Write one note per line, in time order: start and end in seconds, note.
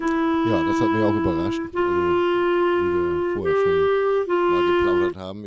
0.00 1.69 E4
1.73 3.42 F4
3.42 4.26 G4
4.26 5.12 F4